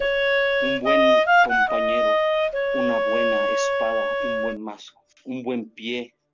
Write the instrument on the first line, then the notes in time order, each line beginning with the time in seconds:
clarinet
0.00 C#5
0.84 D#5
1.26 F5
1.48 F#5
1.68 D#5
2.52 C#5